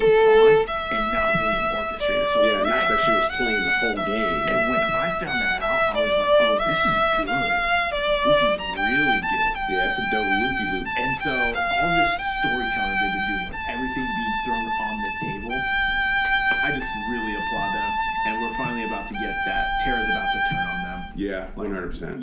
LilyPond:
\new Staff \with { instrumentName = "violin" } { \time 4/4 \tempo 4 = 91 a'4 e''2 d''4 | e''4 fis''4 e''2 | fis''8 e''8 d''4 e''4 f''4 | d''4 ais''16 g''8. a''8 g''4.~ |
g''8 a''8 g''8 f''4 g''4.~ | g''8 a''2. g''8~ | g''4. a''2~ a''8~ | a''4 g''2. | }